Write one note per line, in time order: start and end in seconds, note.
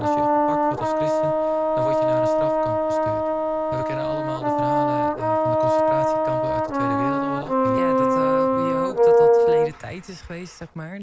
0.00 0.76 D4
0.80 4.41 D#4
4.41 5.16 D4
5.17 6.69 D#4
6.69 7.45 C#4
7.45 8.94 C4
8.94 9.70 A#3